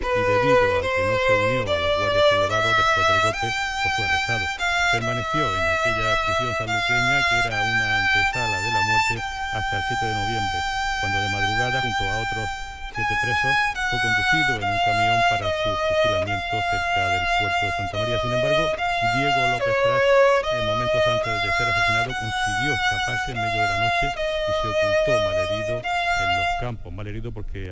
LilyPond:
\new Staff \with { instrumentName = "violin" } { \time 4/4 \tempo 4 = 72 b'4 c''4 d''4 e''4 | g''4. f''8 e''2 | f''4 g''4 a''4 g''4~ | g''2.~ g''8 gis''8~ |
gis''8 fis''4 f''4 dis''4 f''8~ | f''4. dis''4 f''4 cis''8~ | cis''8 dis''4 f''4 fis''4. | f''4 dis''2 f''4 | }